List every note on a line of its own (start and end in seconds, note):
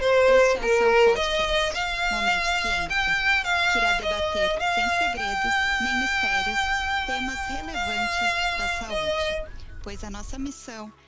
0.00 0.57 C5
0.62 1.15 A#4
1.15 1.72 D#5
1.74 2.88 F5
2.89 3.44 G5
3.44 4.01 F5
4.02 4.59 D#5
4.59 5.16 F5
5.16 7.73 G5
7.73 8.87 F5
8.89 9.46 D#5